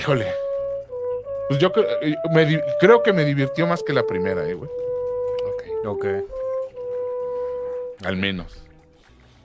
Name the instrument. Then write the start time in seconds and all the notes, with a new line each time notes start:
horn
0.00 C#5
0.88 B4
1.23 C#5
1.67 D5
2.10 E5
2.51 D5
3.37 C#5
3.55 D5
3.75 A4
4.63 B4
5.66 A4
5.86 G4
6.29 C5
6.74 B4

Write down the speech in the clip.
híjole. Pues yo eh, me creo que me divirtió más que la primera, eh, güey. Ok. Ok. Al menos.